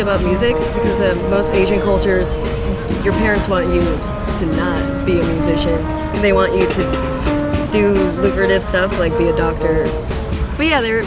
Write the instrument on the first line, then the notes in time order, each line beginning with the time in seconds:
bassoon
0.00 G#3
0.21 G3
0.48 D#3
0.72 A#3
1.17 D#3
3.05 D#4
3.50 C4
3.98 G#3
4.42 C#4
5.35 D4
5.81 D#4
6.28 A#3
6.75 C4
7.23 D4
7.69 D#4
7.94 D4
8.15 C4
8.38 A#3
8.61 G#3
9.08 A#3
9.58 D#3